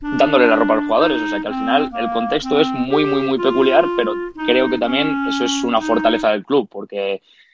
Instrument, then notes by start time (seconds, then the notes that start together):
clarinet
0.02 D4
0.96 D#4
1.47 C4
1.90 A#3
2.42 C4
2.88 G4
3.35 F4
4.35 D#4
4.81 C#4
5.76 D#4